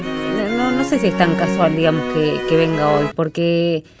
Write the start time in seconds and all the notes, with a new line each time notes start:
0.00 D#3 C4 F#4 D#5
0.45 C#3 C#4 F4 F5
0.90 F#3 A#4 C#5
1.78 B3 F#4 D#5
2.23 F#4 B4
2.49 A#3
2.69 G#3 G#4 E5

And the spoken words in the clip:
no, no, no sé si es tan casual, digamos, que, que venga hoy, porque